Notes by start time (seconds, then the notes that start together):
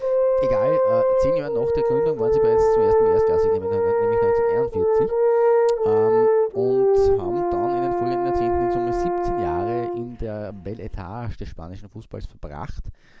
0.00 C5
1.45 A#4
2.17 A4
3.61 A#4
4.72 A4
5.08 A#4
5.77 A4
6.53 G4
7.20 F4